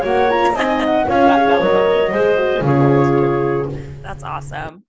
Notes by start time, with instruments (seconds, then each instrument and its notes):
0.00 double bass A#3, horn F#4, clarinet C#5, flute F#5
0.29 horn F4, flute A#5
0.53 double bass C4, horn D#4, clarinet D#5, flute G#5
0.85 flute F#5
1.07 double bass C#4, horn F4, clarinet C#5, flute F5
1.35 horn G#4
1.60 double bass F#3, horn A#4, flute D#5
2.11 double bass G#3, horn G#4, clarinet C5
2.36 horn F#4
2.61 double bass C#3, horn F4, clarinet G#4, flute C#5